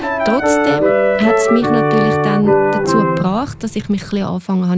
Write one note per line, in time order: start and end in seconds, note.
0.00 0.41 C#4
0.00 0.42 E4
0.00 0.42 E5
0.00 0.19 A5
0.19 0.38 G5
0.38 0.79 D4
0.38 0.81 A4
0.38 1.22 D5
0.38 0.79 F#5
0.79 1.19 G3
0.79 1.22 B4
0.79 1.62 E5
1.22 1.61 A3
1.22 1.44 A4
1.22 1.62 C#5
1.46 1.63 G4
1.61 2.42 D3
1.61 2.43 F#4
1.61 2.43 A4
1.61 2.43 D5
2.42 2.83 G3
2.42 2.84 D4
2.42 3.24 G4
2.42 2.86 B4
2.84 3.25 E3
2.84 3.25 C4
2.84 3.27 C5